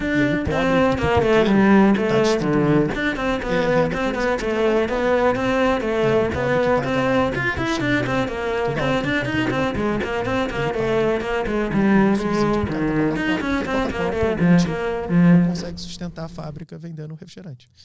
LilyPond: \new Staff \with { instrumentName = "cello" } { \time 4/4 \tempo 4 = 123 d'4 c'4 ais8 a8 g4 | a4 d4 d'8 c'8 b4 | c'8 b8 a4 b4 c'4 | a4 b4 c'4 f'8 e'8 |
d'8 c'8 ais4 c'8 d'8 dis'8 c'8 | gis8 ais8 c'8 ais8 a4 ais8 gis8 | g4 gis4 dis4 dis'8 cis'8 | c'8 ais8 a8 f8 ais4 f4 | }